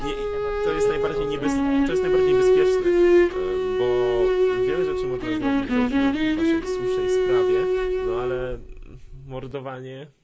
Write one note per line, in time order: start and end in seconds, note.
0.00 1.41 G#4
1.41 1.88 C#4
1.89 2.82 F#4
2.82 3.29 F4
3.31 5.20 F#4
5.22 5.41 D#4
5.41 5.65 C#4
5.69 5.91 B3
5.91 6.14 C#4
6.14 6.38 D#4
6.38 6.61 E4
6.63 8.52 F#4